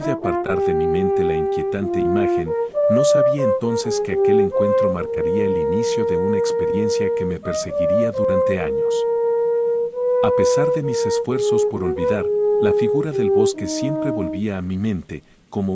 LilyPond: \new Staff \with { instrumentName = "horn" } { \time 4/4 \tempo 4 = 133 e'8 f'8 g'2. | f'4. ais'8 d''4. c''8 | ais'8 gis'8 g'4 c''4 ais'4~ | ais'1~ |
ais'8 dis''8 d''4 c''4 ais'4~ | ais'2 b'2 | ais'4 gis'4 fis'8 b'8 gis'4~ | gis'4 g'4 dis'2 | }